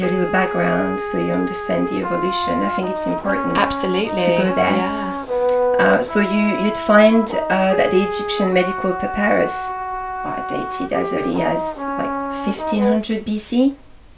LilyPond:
\new Staff \with { instrumentName = "trombone" } { \time 4/4 \tempo 4 = 148 gis'1~ | gis'4 f'2 dis'4 | cis'2 dis'4 cis'4~ | cis'4 b2 e'4~ |
e'2 dis'4 gis'4~ | gis'4 fis'2.~ | fis'2. g'4 | dis'4 cis'2 dis'8 b8 | }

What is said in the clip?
you a little background so you understand the evolution. I think it's important. Absolutely. To go there. Yeah. Uh, so you, you'd find uh, that the Egyptian medical papyrus are dated as early as like 1500 BC,